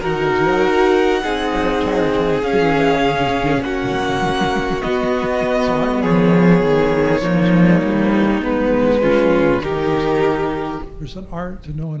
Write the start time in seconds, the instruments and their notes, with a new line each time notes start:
0.00 cello D#4, viola F#4, violin A#4 F#5
1.23 cello C4, viola D#4, violin G#4
2.43 cello C#4, viola C#4, violin F5
3.62 cello A#3, violin F#4 F#5
4.81 viola B3, cello B3, violin D#5
6.01 cello F3, violin G#4 C#5
6.62 cello D#3
7.21 cello F3, viola A#3, violin D#4
7.81 cello G3
8.42 cello G#3, viola B3, violin B4
9.01 viola C#4, violin F4
9.59 cello D#3, viola D#4, violin G4 A#4